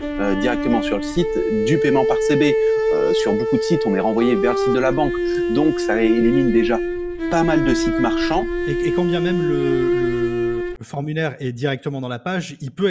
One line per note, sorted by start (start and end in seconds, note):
0.00 1.18 D4
1.18 4.18 A4
4.18 4.78 G4
4.81 7.19 F4
7.19 8.35 E4
8.35 10.75 F4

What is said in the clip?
euh, directement sur le site du paiement par CB. Euh, sur beaucoup de sites, on est renvoyé vers le site de la banque, donc ça élimine déjà pas mal de sites marchands. Et, et quand bien même le le formulaire est directement dans la page, il peut